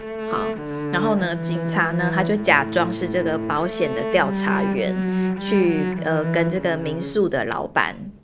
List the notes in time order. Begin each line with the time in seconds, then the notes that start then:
0.00 A3
0.57 D3
1.20 E3
2.35 A2
3.59 A3
4.21 G3
4.77 F#3
5.37 G3
5.67 F#3
5.96 E3
6.57 C#3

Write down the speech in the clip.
好，然后呢，警察呢，他就假装是这个保险的调查员，去呃跟这个民宿的老板